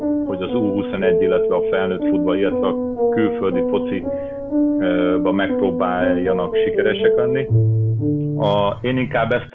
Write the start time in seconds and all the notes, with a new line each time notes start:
0.00 D4
0.24 C#4
0.48 B3
1.01 A3
1.99 D4
2.49 B3
2.96 A#3
3.50 B3
4.02 C#4
4.50 D4
5.47 B3
5.99 C4
6.25 A#3
6.50 A3
6.73 G3
6.98 A3
7.49 A2
7.99 D3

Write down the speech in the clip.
hogy az U21, illetve a felnőtt futball, illetve a külföldi fociba megpróbáljanak sikeresek lenni. A, én inkább ezt